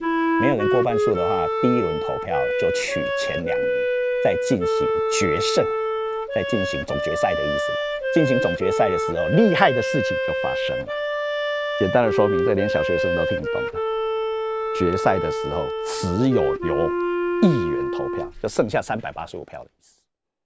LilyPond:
\new Staff \with { instrumentName = "clarinet" } { \time 4/4 \tempo 4 = 105 e'4 fis'8 gis'8 a'2 | b'4 cis''4 b'2 | a'2. cis''4 | d''2 c''4 a'4 |
c''2. d''4~ | d''4 g'4 c''4. ais'8 | a'1~ | a'8 g'8 f'2. | }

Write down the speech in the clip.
没有人过半数的话，第一轮投票就取前两名，再进行决胜，再进行总决赛的意思了。进行总决赛的时候，厉害的事情就发生了。简单的说明，这连小学生都听不懂的。决赛的时候，只有由议员投票，就剩下三百八十五票的意思，